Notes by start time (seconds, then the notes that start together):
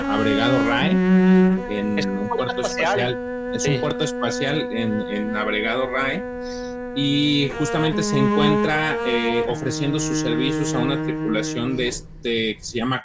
0.00 C#4
0.80 F#3
1.56 B3
7.52 A#3
7.91 G#3
8.69 A#3
9.49 D#3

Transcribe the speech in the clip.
Abregado Rae, en un, puerto, espacial. Es un puerto espacial en, en, Abregado Rae. Y justamente se encuentra eh, ofreciendo sus servicios a una tripulación de este que se llama